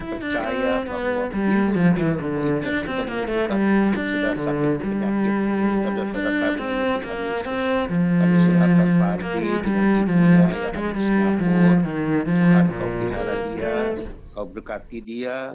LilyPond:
\new Staff \with { instrumentName = "cello" } { \time 4/4 \tempo 4 = 137 e'8 d'8 c'4 b4 g4 | f8 e8 d4 d'8 c'8 ais8 a8 | g4 d'4 d4 g4~ | g2 d'4 c'4 |
ais4 c'4 f2~ | f4 ais8 gis8 g4 f4 | ais8 gis8 g4 f4 dis4 | f4 ais,4 ais4 a4 | }